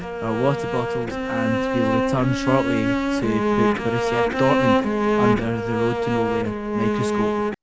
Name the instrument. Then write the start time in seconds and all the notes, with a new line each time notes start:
cello
0.00 A#3
1.10 C4
2.20 C#4
3.22 G#3
3.77 A#3
4.32 C4
4.83 G#3
5.39 A#3
6.45 G#3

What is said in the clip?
our water bottles and we will return shortly to put Borussia Dortmund under the road to nowhere microscope.